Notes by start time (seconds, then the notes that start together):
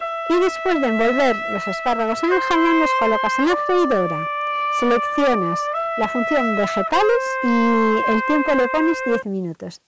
0.00 E5
2.30 C5
3.48 D5
5.73 E5
6.92 C5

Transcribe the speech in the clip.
y después de envolver los espárragos en el jamón los colocas en la freidora. Seleccionas la función vegetales y el tiempo le pones 10 minutos.